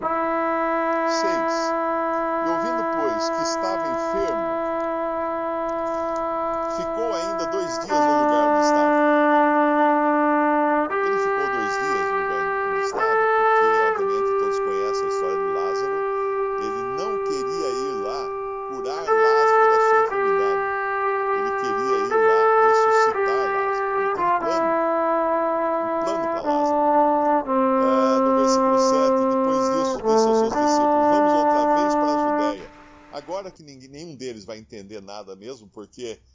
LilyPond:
\new Staff \with { instrumentName = "trombone" } { \time 4/4 \tempo 4 = 59 e'1~ | e'2.~ e'8. d'16~ | d'2~ d'8. g'4~ g'16~ | g'8. a'4 g'2~ g'16~ |
g'2~ g'8. a'4 g'16~ | g'4.~ g'16 a'4 g'4 f'16 | e'2 d'4 c'4~ | c'4. a8 d'2 | }